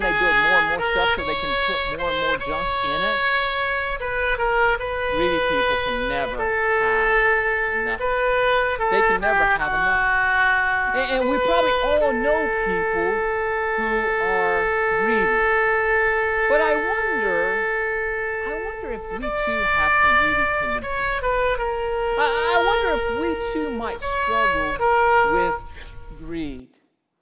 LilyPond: \new Staff \with { instrumentName = "oboe" } { \time 4/4 \tempo 4 = 75 gis'4 ais'8 cis''4 c''8 cis''4~ | cis''4 b'8 ais'8 b'2 | a'2 b'4 a'8 g'8 | fis'2 b'4 a'4~ |
a'1~ | a'1 | d''2 cis''8 b'8 ais'4~ | ais'2 cis''4 ais'4 | }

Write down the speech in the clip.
they build more and more stuff so they can put more and more junk in it. Greedy people can never have enough. They can never have enough. And, and we probably all know people who are greedy. But I wonder I wonder if we too have some greedy tendencies. I, wonder if we too might struggle with greed.